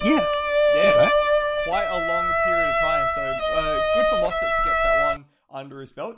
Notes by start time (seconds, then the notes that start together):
0.00 D5
1.72 E5
3.39 D#5
4.30 E5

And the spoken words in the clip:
Yeah. Yeah, that. Quite a long period of time. So uh, good for Mostert to get that one under his belt.